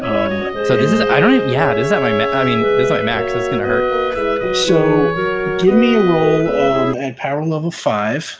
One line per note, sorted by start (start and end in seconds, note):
0.00 0.53 C#4
0.00 0.29 E4
0.00 0.51 C#5
0.00 0.28 E5
0.29 0.55 F#4
0.29 1.56 D#5
0.53 1.55 G#3
0.53 3.11 G#4
0.53 1.57 C5
1.56 2.58 C#4
1.56 2.61 C#5
1.56 3.61 E5
2.59 3.10 G#3
2.59 3.12 B4
3.11 3.65 A#3
3.11 4.14 F#4
3.11 3.62 C#5
3.62 3.90 B3
3.62 5.14 B4
3.62 4.13 D#5
3.90 4.15 A#3
4.13 4.40 G#3
4.13 4.40 E4
4.13 4.39 E5
4.39 4.64 F#3
4.39 4.66 F#4
4.39 4.65 D#5
4.64 5.15 E3
4.64 5.14 G#4
4.64 5.66 C#5
5.14 5.66 F#3
5.14 6.43 F#4
5.14 5.65 A#4
5.66 6.19 B3
5.66 6.72 B4
5.66 6.43 D#5
6.20 6.45 A3
6.44 6.70 G#3
6.44 6.71 B3
6.44 6.94 E5
6.70 6.94 C#4
6.70 6.94 E4
6.70 6.94 G#4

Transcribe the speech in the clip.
Um, So this is I don't even yeah this is at my ma- I mean this is my max. This is gonna hurt. so. Give me a roll um, at power level five.